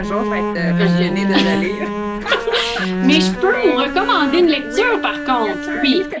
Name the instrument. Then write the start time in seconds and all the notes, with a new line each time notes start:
cello
0.01 G#3
0.57 F3
1.08 G3
1.66 G#3
2.22 A#3
2.78 F#3
3.34 B3
3.87 C#4
4.44 D4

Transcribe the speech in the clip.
un jour, je vais être euh, passionnée de le lire. Mais je peux vous recommander une lecture, par contre. un livre que